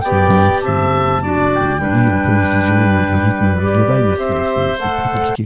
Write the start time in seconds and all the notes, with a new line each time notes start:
0.00 B3 G4 D5 G5
0.61 C4 E5 A5
1.22 D4 F#4 D5
1.53 G5
1.78 G3 D4 B4
3.57 G4 D5
4.17 C4 C5 E5
4.78 A3 A4 F#5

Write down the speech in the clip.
C'est, euh, euh, oui, on peut juger du rythme global, mais ça, c'est, c'est plus compliqué.